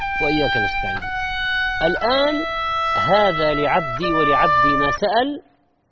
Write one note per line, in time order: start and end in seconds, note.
0.00 1.00 G5
1.00 2.00 F#5
2.00 4.00 E5
4.01 4.98 D5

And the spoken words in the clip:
وإياك نستعين. الآن هذا لعبدي ولعبدي ما سأل